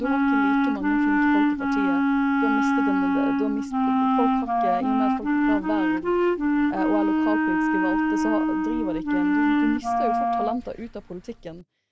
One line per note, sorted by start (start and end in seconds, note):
0.00 0.77 C#4
0.79 1.56 D4
1.56 3.67 C#4
3.68 4.45 C4
4.45 4.80 A#3
4.80 5.19 C4
5.22 5.60 D4
5.60 5.98 D#4
6.02 6.36 F4
6.36 6.72 D4
6.72 9.03 D#4
9.03 9.80 D4
9.80 10.57 A#3